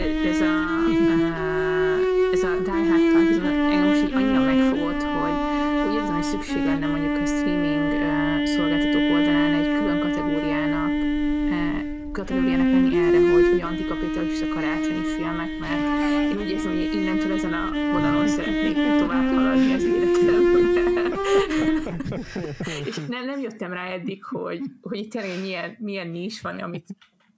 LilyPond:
\new Staff \with { instrumentName = "viola" } { \time 4/4 \tempo 4 = 88 dis'4 e'4 fis'2 | e'4 d'4 c'4 d'4~ | d'4. cis'8 d'2~ | d'1~ |
d'2 c'4 f'4 | dis'2. d'4 | dis'2 d'4 dis'8 d'8 | c'4 f'2 g'8 dis'8 | }